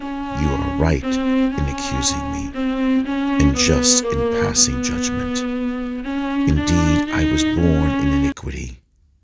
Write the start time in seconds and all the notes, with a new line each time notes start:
0.00 C#4
1.02 C4
1.51 C#4
2.54 C4
3.05 C#4
3.53 B3
4.03 A#3
4.54 B3
6.03 C#4
6.56 D4
7.07 D#4
7.57 C#4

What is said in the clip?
you are right in accusing me, and just in passing judgment. Indeed, I was born in iniquity,